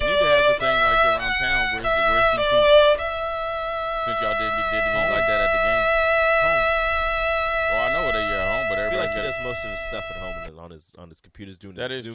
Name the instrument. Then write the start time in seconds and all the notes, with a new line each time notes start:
violin
0.00 D5
0.60 E5
1.19 F#5
1.83 E5
2.37 D5
2.98 E5